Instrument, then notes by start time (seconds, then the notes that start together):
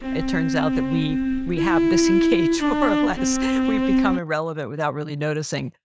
viola
0.01 C4
1.57 E4
2.59 D4
3.17 C4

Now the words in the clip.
It turns out that we we have disengaged more or less. We've become irrelevant without really noticing.